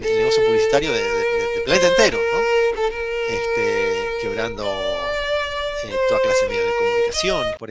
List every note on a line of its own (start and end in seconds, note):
0.02 0.82 A4
0.82 1.66 A#4
1.67 2.09 C5
2.10 2.73 A#4
2.75 2.90 A4
2.90 4.58 A#4
4.62 5.88 D5
5.90 6.48 C5
6.48 7.11 A#4
7.13 7.55 D#5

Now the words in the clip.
negocio publicitario del planeta entero, ¿no? Este, quebrando eh, toda clase de medios de comunicación, por